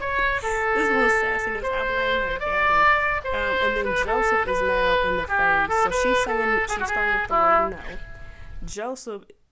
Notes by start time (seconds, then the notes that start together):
0.00 C#5
0.42 A4
1.62 C5
2.39 D5
3.24 C5
3.84 B4
4.07 A4
4.46 B4
5.28 G4
5.68 A4
5.90 B4
6.27 A4
6.68 G#4
6.79 F#4
6.87 G#4
7.30 E4